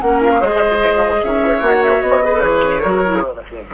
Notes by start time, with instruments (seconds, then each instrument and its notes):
0.00 bassoon A#3, clarinet C#4, oboe A#4, flute F#5
0.23 flute F5
0.40 bassoon G#3, clarinet G#4, oboe C5, flute D#5
1.22 bassoon C#4, oboe C#5, flute E5
1.61 bassoon A#3, clarinet F#4, flute F#5
1.82 flute E5
2.01 bassoon B3, flute D#5
2.23 clarinet G#4, oboe B4
2.33 clarinet A4
2.40 bassoon E3, clarinet G#4, flute C#5
2.82 bassoon F#3, clarinet F#4, oboe A#4
3.05 clarinet E4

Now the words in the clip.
y ojalá que tengamos un buen año para tranquilidad de toda la gente.